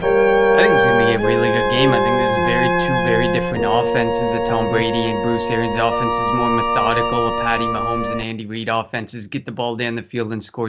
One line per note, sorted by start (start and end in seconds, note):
0.00 1.16 G3
0.00 1.17 A#3
0.00 1.19 C#5
0.00 1.17 G5
1.16 1.75 G#3
1.16 8.23 F4
1.16 3.52 G#5
1.22 3.56 C5
1.75 2.34 G3
2.36 3.53 F3
3.54 8.23 A#3
3.54 5.89 C#5
3.54 8.23 A#5
5.89 8.23 D5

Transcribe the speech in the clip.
I think it's gonna be a really good game. I think this is very two very different offenses. A Tom. Brady and Bruce Arians offense is more methodical. A Patty Mahomes and Andy Reid offenses get the ball down the field and score